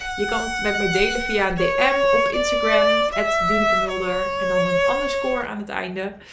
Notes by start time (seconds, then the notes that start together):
0.00 F#5
1.57 C#5
2.33 D5
3.12 E5
3.88 C#5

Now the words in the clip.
Je kan het met me delen via DM op Instagram, Dieneke Mulder. En dan een underscore aan het einde,